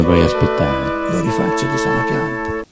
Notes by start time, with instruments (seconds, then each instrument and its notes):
0.00 bassoon B3, clarinet F#4, oboe B4, flute D5
0.32 bassoon A3
0.64 bassoon G#3, clarinet E4
1.24 bassoon A3, oboe A4, flute C#5